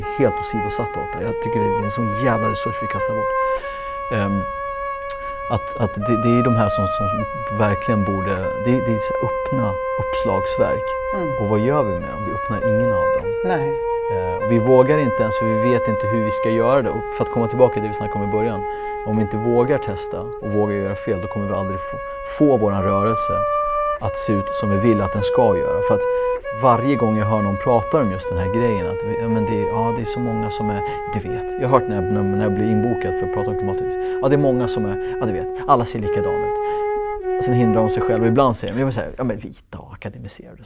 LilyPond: \new Staff \with { instrumentName = "flute" } { \time 4/4 \tempo 4 = 50 gis'4 ais'8 cis''4 c''8 cis''4~ | cis''4 dis''4 cis''4 c''4~ | c''2 cis''8 c''8 ais'4 | c''2 gis'2~ |
gis'4 cis''2 d''4 | cis''4 b'4 cis''4. b'8 | ais'4 gis'4 fis'2~ | fis'2 gis'4 fis'4 | }